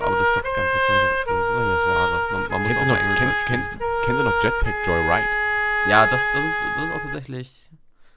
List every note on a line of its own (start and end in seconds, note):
0.00 0.42 A#4
0.43 1.26 C5
1.26 2.49 A#4
2.49 3.76 G#4
3.80 4.64 A#4
4.64 7.17 G#4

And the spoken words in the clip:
Aber das ist doch, ganz, das ist doch nicht das, das, ist doch nicht das Wahre. Man, man muss Kennst auch du, mal noch, Angry kennst, Birds spielen. kennst, kennst du noch Jetpack Joyride? Ja, das, das, ist, das ist auch tatsächlich.